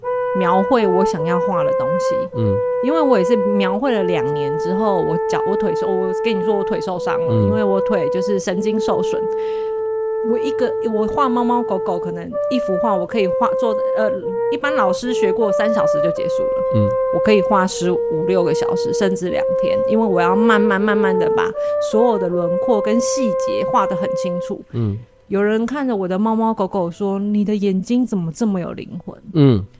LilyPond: \new Staff \with { instrumentName = "horn" } { \time 4/4 \tempo 4 = 78 b'4 a'8 b'8 c''4 b'4~ | b'4 a'2.~ | a'4 b'2 a'4~ | a'1 |
d''4 c''4. ais'8 c''8 a'8 | d''4 c''2 ais'4~ | ais'4 c''4 ais'4 a'4 | d''8 c''16 ais'16 c''2. | }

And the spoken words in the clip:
描绘我想要画的东西？嗯，因为我也是描绘了两年之后，我脚我腿受，我跟你说我腿受伤了，嗯，因为我腿就是神经受损。我一个我画猫猫狗狗，可能一幅画我可以画做呃，一般老师学过三小时就结束了。嗯，我可以画十五六个小时，甚至两天，因为我要慢慢慢慢的把所有的轮廓跟细节画得很清楚。嗯。有人看着我的猫猫狗狗说：“你的眼睛怎么这么有灵魂？”嗯，